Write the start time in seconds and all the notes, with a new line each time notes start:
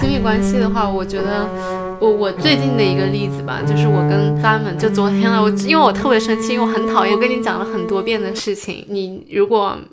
0.00 G3
1.21 F#3
2.40 C#3
3.60 D3
4.79 G3
5.98 A3